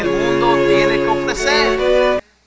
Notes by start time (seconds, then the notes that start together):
0.00 C#3 F4 G#4 C#5
1.35 A3 F#4 C#5 F#5
1.78 B3 B4 D5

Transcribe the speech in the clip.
el mundo tiene que ofrecer.